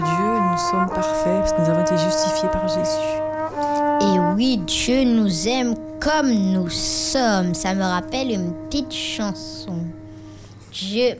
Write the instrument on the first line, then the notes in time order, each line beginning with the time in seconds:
trombone
0.00 F4
0.91 D#4
3.52 D4
4.35 D#4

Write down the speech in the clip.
Dieu, nous sommes parfaits parce que nous avons été justifiés par Jésus. Et oui, Dieu nous aime comme nous sommes. Ça me rappelle une petite chanson. Dieu